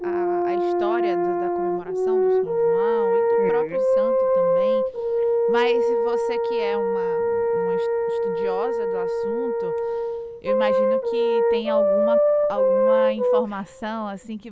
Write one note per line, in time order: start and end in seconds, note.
0.00 1.84 F4
1.85 2.46 F#4
2.46 3.68 A#4
3.70 4.93 C5
4.94 10.44 A#4
10.44 11.02 C5
11.02 11.64 A#4
11.65 12.55 D5
12.55 13.16 C5
13.17 13.47 B4